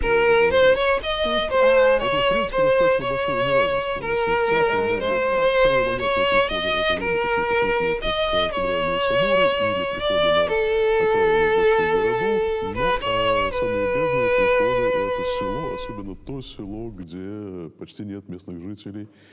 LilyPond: \new Staff \with { instrumentName = "violin" } { \time 4/4 \tempo 4 = 120 ais'4 c''8 cis''8 dis''4 c''4 | cis''4 c''4 cis''2 | ais'2 c''2 | cis''4 dis''4 ais'2 |
dis''4 cis''2. | d''4 a'2.~ | a'4. b'8 cis''4 b'4~ | b'1 | }